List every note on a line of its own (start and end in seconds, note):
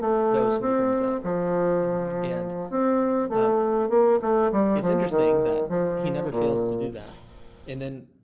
0.00 0.60 A3
0.60 1.20 C4
1.23 2.69 F3
2.69 3.29 C4
3.29 3.89 A3
3.89 4.19 A#3
4.21 4.51 A3
4.52 4.81 G3
4.81 5.09 F3
5.09 5.69 D#3
5.69 6.29 F3
6.31 6.91 A#2